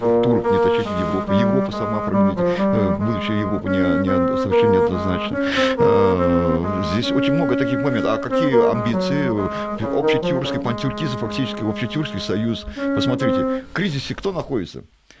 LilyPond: \new Staff \with { instrumentName = "bassoon" } { \time 4/4 \tempo 4 = 141 ais,4 ais4 gis4 g4 | gis4 g8 f8 g4 gis4~ | gis8 cis'4 c'4 ais4 gis8~ | gis8 cis'8 c'8 ais4 c'4 gis8~ |
gis8 cis'2. c'8 | ais8 gis8 fis4 gis4 cis8 dis8 | f8 cis8 gis2.~ | gis2 cis'4 c'4 | }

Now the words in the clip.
турок не тащить в Европу. Европа сама, будущее Европы не, не, совершенно неоднозначно. Здесь очень много таких моментов. А какие амбиции? Общетюркский, пантюркизм, фактически общетюркский союз. Посмотрите, в кризисе кто находится?